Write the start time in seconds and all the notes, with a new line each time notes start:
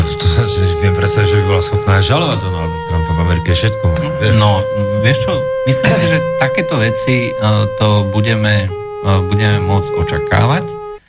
0.00 G#4
2.33 A#4
3.47 C5
8.69 G#4